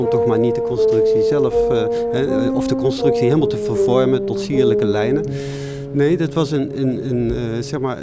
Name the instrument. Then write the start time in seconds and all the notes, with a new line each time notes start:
tuba
0.01 A#3
0.75 A3
1.50 A#3
2.27 C4
2.98 A#3
3.39 G#3
3.74 G3
4.51 G#3
5.25 C#3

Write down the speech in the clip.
om toch maar niet de constructie zelf, eh, of de constructie helemaal te vervormen tot sierlijke lijnen. Nee, dat was een, een, een, eh, zeg maar